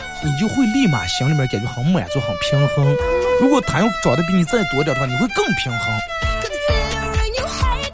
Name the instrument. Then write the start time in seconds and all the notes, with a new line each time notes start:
violin
0.00 F#5
2.07 D5
2.82 B4
3.62 E5
4.46 F5
4.87 E5
5.08 F5
5.28 G5
5.68 F5
6.07 E5
6.49 D5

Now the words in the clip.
你就会立马心里面感觉很满足、很平衡。如果他要长得比你再多点的话，你会更平衡。